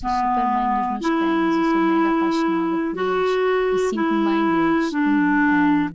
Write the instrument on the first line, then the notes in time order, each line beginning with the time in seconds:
clarinet
0.02 B3
1.00 E4
2.95 F#4
3.94 E4
4.91 D4